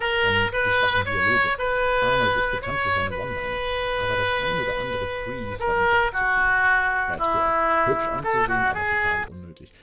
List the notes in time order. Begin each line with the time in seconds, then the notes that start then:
0.00 A#4
0.52 B4
1.05 C#5
1.58 B4
2.62 C#5
3.10 B4
5.59 A#4
6.12 F#4
7.18 E4
8.23 A4
8.48 F#4
8.74 G#4